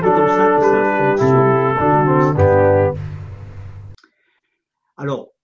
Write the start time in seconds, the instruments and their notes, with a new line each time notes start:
0.00 tuba F#3, trombone D4, horn A4, trumpet A4
0.59 tuba G3, trumpet B4
0.89 horn G4
1.17 tuba C3, trombone E4, trumpet A4
1.79 tuba D3, trombone D4, horn F#4
2.05 trombone C4
2.33 tuba G2, trombone B3, horn D4, trumpet G4